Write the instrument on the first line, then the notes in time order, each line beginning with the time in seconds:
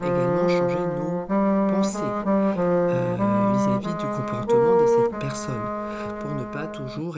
bassoon
0.00 F3
1.28 G3
1.92 G#3
2.24 G3
2.55 F3
3.17 G3
3.82 G#3
4.46 A#3
5.11 G#3